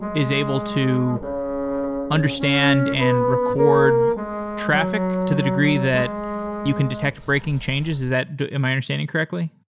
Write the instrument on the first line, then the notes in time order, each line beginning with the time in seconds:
bassoon
0.00 G#3
1.21 C#3
2.38 C#4
2.97 B3
3.56 A#3
4.15 G#3
4.71 F#3
5.93 G#3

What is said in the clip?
is able to understand and record traffic to the degree that you can detect breaking changes. Is that am I understanding correctly?